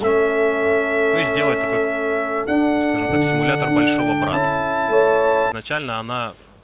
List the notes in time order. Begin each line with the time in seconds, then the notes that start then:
0.00 A3 C#4 A4 E5
2.46 D4 F#5
3.09 D3
3.67 D4
3.98 G5
4.30 C#4 E4 A5
4.88 A3 C#5